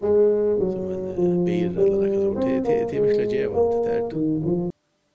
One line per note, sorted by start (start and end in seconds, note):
0.01 0.59 G#3
0.59 1.16 F#3
1.16 1.75 F3
1.76 2.35 G3
2.35 2.64 C4
2.64 2.93 A#3
2.93 3.51 G#3
3.53 4.11 A#3
4.11 4.41 D#3
4.44 4.70 F3